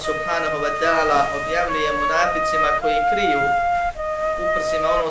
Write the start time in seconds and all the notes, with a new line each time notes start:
0.02 D#5
1.67 C#5
2.23 D#5
2.80 F5
3.95 D#5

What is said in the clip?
subhanahu wa ta'ala objavljuje munaficima koji kriju u prsima ono